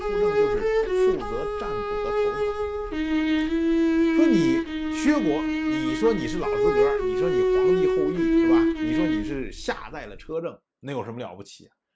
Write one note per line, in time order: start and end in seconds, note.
0.00 0.58 G#4
0.60 0.86 A4
0.86 1.15 F#4
1.20 2.92 G#4
2.92 3.48 D#4
3.48 4.65 E4
4.65 6.40 D#4
6.42 6.98 G#4
6.98 8.15 F#4
8.16 8.74 E4
8.75 9.33 D#4